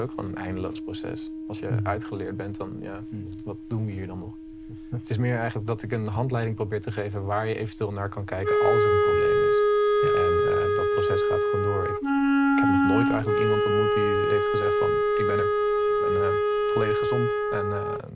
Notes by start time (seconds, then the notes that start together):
0.00 D#4
8.42 G#4
12.01 C#4
13.23 G#4